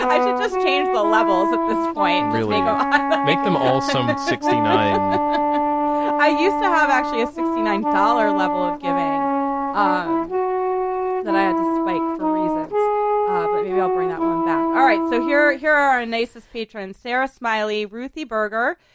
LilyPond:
\new Staff \with { instrumentName = "saxophone" } { \time 4/4 \tempo 4 = 123 b4 fis'4 e'2 | d'4 cis'2.~ | cis'4 d'2.~ | d'2. e'4 |
d'2 cis'2 | d'8 e'8 fis'2 e'4~ | e'4 dis'4 gis'2 | fis'4 e'2. | }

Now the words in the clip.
I should just change the levels at this point. Just Really? make them, like- Make them all some 69. I used to have actually a sixty-nine dollar level of giving, um, that I had to spike for reasons. Uh, but maybe I'll bring that one back. All right, so here here are our nicest patrons: Sarah Smiley, Ruthie Berger,